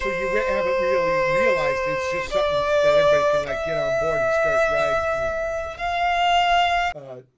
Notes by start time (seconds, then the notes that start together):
0.00 C5
2.31 D5
3.46 E5
5.77 F5